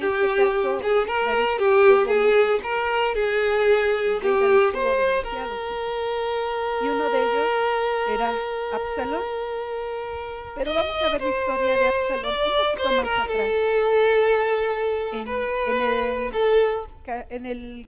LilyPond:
\new Staff \with { instrumentName = "violin" } { \time 4/4 \tempo 4 = 114 g'4. gis'8 ais'4 g'4 | gis'4 ais'4 gis'2 | g'4 c''4 ais'2~ | ais'1~ |
ais'1~ | ais'16 dis''4 c''2 d''8.~ | d''16 c''8 ais'8 a'2~ a'8.~ | a'4 b'2 a'4 | }